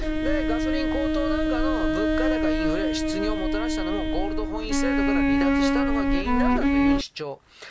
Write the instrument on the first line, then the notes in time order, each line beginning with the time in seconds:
viola
0.00 D#4
4.68 C#4
6.24 B3
6.61 C#4